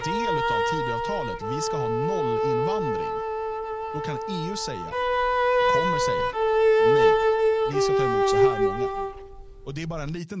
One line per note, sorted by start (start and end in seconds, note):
0.00 1.39 A#4
1.39 4.91 A4
4.91 6.32 B4
6.32 7.72 A4
7.72 9.13 G4